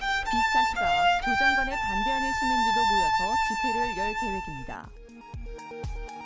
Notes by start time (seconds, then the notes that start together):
0.00 G5
0.25 A5
0.75 F5
1.22 G5
1.71 A5